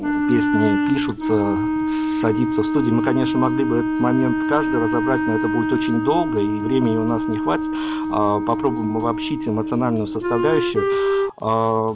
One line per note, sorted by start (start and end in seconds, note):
0.00 1.13 D4
1.17 10.20 D#4
10.20 10.73 F4
10.73 11.30 G4